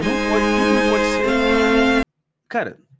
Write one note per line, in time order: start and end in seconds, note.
0.00 1.22 G#3
0.00 1.22 D#4
0.00 2.03 C5
0.00 1.23 G#5
1.22 2.03 A3
1.22 2.03 C4
1.22 2.03 F5